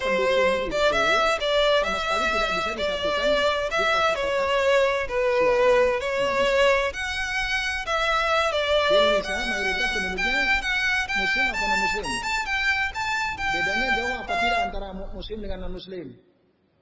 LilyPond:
\new Staff \with { instrumentName = "violin" } { \time 4/4 \tempo 4 = 130 c''4. d''8 e''4 d''4 | e''2 d''2 | e''4 cis''2 b'4~ | b'4 cis''2 fis''4~ |
fis''4 e''4. d''4. | fis''2 g''4 fis''4 | g''4 a''4 ais''8 a''8 g''4 | a''4 g''2 f''4 | }